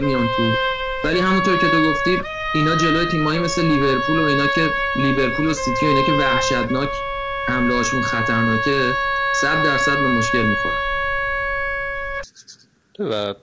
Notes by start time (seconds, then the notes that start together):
0.02 C5
1.12 C#5
2.23 D#5
3.33 C#5
5.56 C5
6.67 C#5